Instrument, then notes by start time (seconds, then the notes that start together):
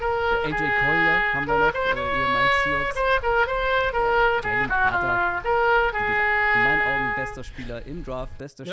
oboe
0.00 A#4
0.50 G#4
1.47 A#4
1.74 C5
1.95 C#5
2.95 C5
3.23 A#4
3.46 C5
3.92 A#4
4.43 G#4
4.69 F#4
4.91 F4
5.44 A#4
5.92 G#4